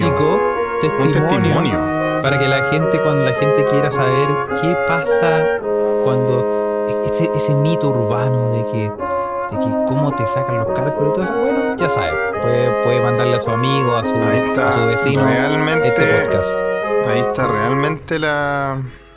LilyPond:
<<
  \new Staff \with { instrumentName = "trumpet" } { \time 4/4 \tempo 4 = 107 cis''2. dis''4 | f''4 dis''2 cis''4 | f''4 g''4 gis''2~ | gis''1~ |
gis''1 | fis''4 f''4 dis''2 | cis''4 dis''4 f''4 fis''4 | f''4 dis''2 cis''4 | }
  \new Staff \with { instrumentName = "horn" } { \time 4/4 gis'4 ais'2~ ais'8 c''8 | cis''2 c''4 gis'4 | cis''2 c''2~ | c''1 |
cis''4 dis''4 cis''4. c''8 | ais'4 gis'8 ais'8 c''2 | ais'4 gis'2. | cis''2 c''4 gis'4 | }
  \new Staff \with { instrumentName = "trombone" } { \time 4/4 f'2 fis'2 | gis'4 ais'4 gis'8 fis'8 f'4 | gis'4 ais'4 dis'2~ | dis'1 |
f'4 dis'4 f'4 dis'4 | cis'8 dis'8 f'8 g'8 gis'2 | f'4 dis'4 cis'4 dis'4 | ais'2 gis'8 fis'8 f'4 | }
  \new Staff \with { instrumentName = "tuba" } { \time 4/4 cis'8 b8 ais8 gis8 fis8 f8 dis4 | cis4 fis4 gis4 cis4 | cis'4 ais4 gis2~ | gis1 |
cis'4 c'4 cis'4 fis8 gis8 | ais8 c'8 cis'4 gis2 | ais4 c'4 cis'4 c'4 | ais8 gis8 fis4 gis4 cis4 | }
>>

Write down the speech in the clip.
didáctico, Un testimonio, testimonio. para que la gente, cuando la gente quiera saber qué pasa cuando ese, ese mito urbano de que, de que cómo te sacan los cálculos y todo eso, bueno, ya sabe, puede, puede mandarle a su amigo, a su, Ahí está, a su vecino realmente- este podcast. Ahí está realmente la,